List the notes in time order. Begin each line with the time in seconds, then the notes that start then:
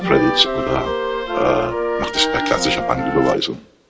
0.00 B3 G4 D5 G5
0.44 C4 C5 E5
0.84 A#3 C5
1.26 A3 F4 F5
1.69 A#3 A#4 D5
2.11 D#3 D#4 G5
2.33 D4
2.53 F3 C4 F5
2.77 A#3
2.95 C4 A4